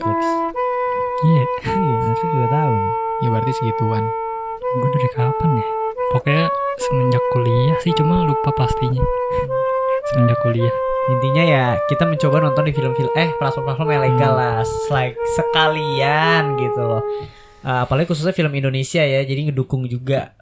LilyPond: \new Staff \with { instrumentName = "saxophone" } { \time 4/4 \tempo 4 = 111 e'4 b'2 a'4~ | a'1~ | a'8 b'4 a'4. b'8 cis''8~ | cis''8 b'2 a'4.~ |
a'8 b'4 c''4 d''4 c''8~ | c''4. d''4 c''4 ais'8~ | ais'4. a'2~ a'8 | ais'2 gis'2 | }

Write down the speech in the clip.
Netflix. Iya, Iya, Netflix 2 tahun. Ya berarti segituan. gue dari kapan ya? Pokoknya semenjak kuliah sih, cuma lupa pastinya. Semenjak kuliah. Intinya ya kita mencoba nonton di film-film eh platform-platform yang legal Hmm. lah, like sekalian gitu loh. Uh, apalagi khususnya film Indonesia ya, jadi ngedukung juga.